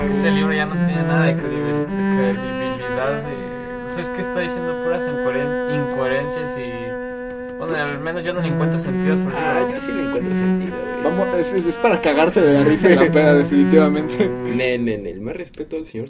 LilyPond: \new Staff \with { instrumentName = "cello" } { \time 4/4 \tempo 4 = 129 g4. f8 e4 d4 | g4 c'4 b8 a8 b4~ | b1~ | b1~ |
b2 e4 fis4 | b4 cis'4 fis4 b4~ | b4 ais4 b8 ais8 gis8 fis8 | e4 fis4 b,2 | }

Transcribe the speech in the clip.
que güey. ese libro ya no tiene nada de, credibil- de credibilidad. De... O sea, es que está diciendo puras incoheren- incoherencias y... Bueno, al menos yo no le encuentro sentido a su libro. Ah, yo sí le encuentro sentido, güey. Vamos, es, es para cagarse de la risa y la peda, definitivamente. Ne, ne, ne, más respeto al señor